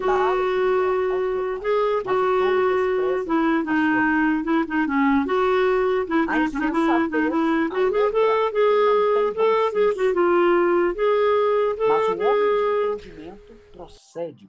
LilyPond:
\new Staff \with { instrumentName = "clarinet" } { \time 4/4 \tempo 4 = 148 fis'1 | gis'4 fis'2. | e'4 dis'2 e'8 dis'8 | cis'4 fis'2 e'8 dis'8 |
cis'16 dis'16 e'4 dis'8 e'4 fis'8 gis'8 | a'4 gis'2 a'4 | gis'8 fis'8 f'2 gis'4~ | gis'4 a'4 gis'2 | }